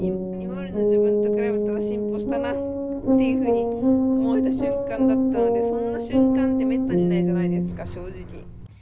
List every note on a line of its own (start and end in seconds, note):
0.00 0.73 F#3
0.73 2.26 G#3
2.26 3.02 C#4
3.06 3.44 C4
3.44 3.81 A#3
3.81 4.58 C4
4.59 4.97 C#4
4.97 5.34 C4
5.34 6.10 A#3
6.12 6.88 C4
6.90 7.66 F3